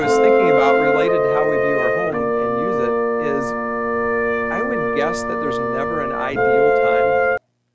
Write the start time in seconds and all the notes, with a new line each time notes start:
0.00 A3 C4 C5 F5
1.07 F4 D#5
2.11 A#3 A#4 D5
6.34 A3 C5 F5